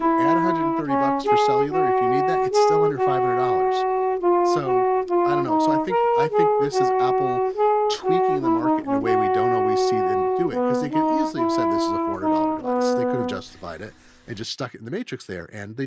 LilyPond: \new Staff \with { instrumentName = "saxophone" } { \time 4/4 \tempo 4 = 143 e'2 cis'4 gis'4 | fis'2 gis'4 fis'4~ | fis'2 f'4 fis'4 | f'4 dis'4 ais'4 gis'4 |
fis'2 gis'4 fis'4 | e'8 dis'8 cis'8 fis'2~ fis'8~ | fis'4 b4 dis'4 e'4~ | e'4 dis'4 b2 | }